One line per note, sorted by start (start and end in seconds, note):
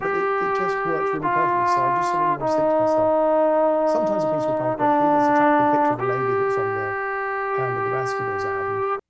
0.01 1.21 G4
1.23 2.39 F4
2.39 4.77 D#4
4.77 5.97 D4
5.99 8.99 G4